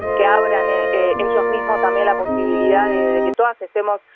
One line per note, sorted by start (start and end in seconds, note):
0.00 1.11 A3
0.00 2.23 F4
0.00 1.12 C5
0.00 1.10 D#5
1.10 2.24 A#3
1.10 2.24 A#4
1.10 2.21 D5
2.23 3.34 C4
2.23 3.34 D#4
2.23 2.80 G#4
2.23 3.34 D#5
2.80 3.34 G4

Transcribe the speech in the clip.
que abran ellos mismos también la posibilidad de, que todas estemos